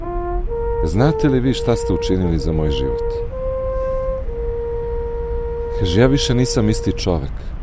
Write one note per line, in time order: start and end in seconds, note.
0.00 0.46 F4
0.47 0.93 A#4
0.93 1.40 A4
1.43 2.20 A#4
2.20 2.32 A4
2.37 3.29 A#4
3.29 4.24 C5
4.25 7.08 A#4